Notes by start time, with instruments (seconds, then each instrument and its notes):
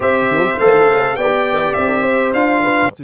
0.00 tuba C4, trombone G4, horn C5, trumpet E5
0.58 tuba A3, trombone A4, trumpet F5
1.16 tuba B3, trombone G4, horn D5, trumpet G5
1.73 tuba C4, trumpet E5
2.02 horn C5
2.33 tuba D4, trombone F4, trumpet F5
2.63 horn B4